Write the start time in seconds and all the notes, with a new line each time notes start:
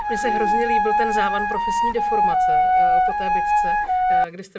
0.00 G#5
1.53 A#5
1.96 G#5
2.31 F#5
3.08 G#5
3.86 F#5